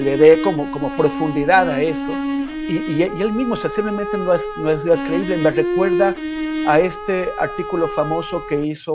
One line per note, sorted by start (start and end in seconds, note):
0.00 0.58 D#4
0.58 1.51 C#4
1.53 1.84 C4
1.85 2.47 C#4
2.48 3.06 D#4
3.06 4.92 G#4
4.92 5.21 C#4
5.21 5.52 D#4
5.52 6.14 F4
6.16 6.78 D#4
6.78 8.63 G#4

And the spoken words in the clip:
le, dé como, como profundidad a esto. Y, y, él mismo simplemente no es, no es, creíble. Me recuerda a este artículo famoso que hizo